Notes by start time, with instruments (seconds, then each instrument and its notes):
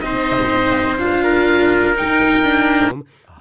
0.00 cello C4, viola D#4, trumpet C5, oboe D#5
0.98 cello D4, viola F4, oboe F5
1.23 trumpet A#4
1.94 cello D#4, viola D#4, oboe G5
2.43 viola D4